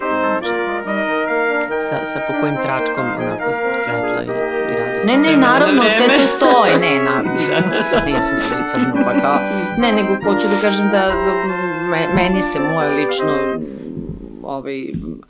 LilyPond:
<<
  \new Staff \with { instrumentName = "trumpet" } { \time 4/4 \tempo 4 = 141 c''4 d''4 dis''4 f''4 | g''2. f''8 g''16 gis''16 | f''2 dis''2~ | dis''4 b'4 cis''4 dis''4 |
e''4 fis''4 gis''4 a''4 | fis''4 g''2. | ais''4 g''8. a''16 ais''4 a''4~ | a''2 g''8. f''16 dis''4 | }
  \new Staff \with { instrumentName = "trumpet" } { \time 4/4 g'8 a'8 ais'2.~ | ais'2 c''4. gis'8 | ais'4. gis'8 g'2 | ais'4 gis'4 fis'4. b'8 |
cis''4 b'2 a'4~ | a'4 b'2 c''4 | ais'2 c''2~ | c''4 d''2 c''4 | }
  \new Staff \with { instrumentName = "horn" } { \time 4/4 dis'4 f'4 dis'4. d'8 | dis'1~ | dis'8 c'8 d'4 ais2 | dis'4. e'8 dis'8 cis'8 gis'4~ |
gis'4 fis'4 e'2 | d'2. dis'4 | f'4 dis'8 f'8 g'4 f'4~ | f'2 g'2 | }
  \new Staff \with { instrumentName = "bassoon" } { \time 4/4 c'4 ais8 gis8 g8 dis8 ais4 | dis4 dis'8 d'8 c'8 ais8 gis8 f8 | ais4 ais,4 dis2 | g4 gis4 ais4 b4 |
cis'4 dis'4 e'4 cis'4 | d'4 g2 c'4 | d'4 dis'4 e'4 f'4~ | f'8 e'8 d'8 c'8 b4 c'4 | }
>>